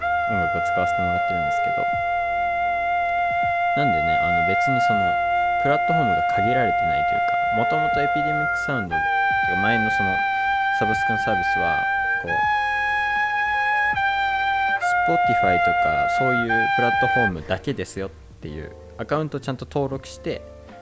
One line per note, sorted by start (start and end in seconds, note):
0.00 8.87 F5
8.90 12.26 G5
12.26 13.94 G#5
13.94 14.79 G5
14.80 16.48 F5
16.48 17.32 G5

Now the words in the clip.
音楽を使わせてもらってるんですけどなんでねあの別にそのプラットフォームが限られてないというかもともとエピデミックサウンドとか前のそのサブスクのサービスはこう Spotify とかそういうプラットフォームだけですよっ ていうアカウントちゃんと登録して